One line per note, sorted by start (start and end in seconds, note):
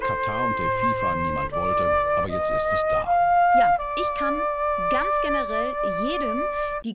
0.00 1.50 C5
1.51 2.27 D5
2.28 3.04 D#5
3.05 3.78 F5
3.78 6.81 D5